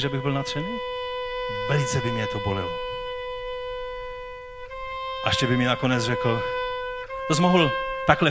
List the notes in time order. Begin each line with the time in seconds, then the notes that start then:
0.00 B4
4.68 C5
5.89 B4
7.08 C5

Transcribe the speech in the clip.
že bych byl natřený? Velice by mě to bolelo. A ještě by mi nakonec řekl, to jsi mohl takhle